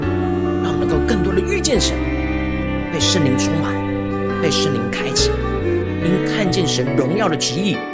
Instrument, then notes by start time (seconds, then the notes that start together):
viola
0.00 F4
1.80 D#4
2.66 D4
4.10 G4
4.95 G#4
5.41 G4
5.62 F4
5.86 D#4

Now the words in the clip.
让我们能够更多的遇见神，被圣灵充满，被圣灵开启，因看见神荣耀的旨意